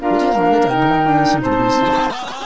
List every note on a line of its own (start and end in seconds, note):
0.00 0.33 D4
0.00 0.35 F4
0.00 1.41 A#4
0.00 0.68 F5
0.33 0.69 A#3
0.33 0.70 D4
0.68 1.05 D#4
0.68 2.11 D#4
0.68 1.39 G5
1.05 1.41 D4
1.41 2.11 C4
1.41 2.11 C5
1.41 2.11 A5